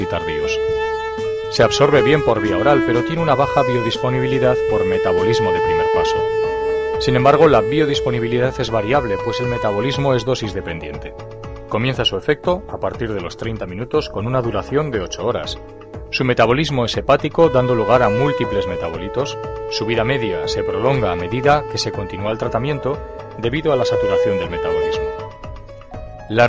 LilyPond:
\new Staff \with { instrumentName = "violin" } { \time 4/4 \tempo 4 = 76 a'2 gis'4 e'4 | b'4 a'2.~ | a'2. b'4~ | b'4 a'2.~ |
a'1~ | a'2 b'2 | a'1~ | a'2 b'4 a'4 | }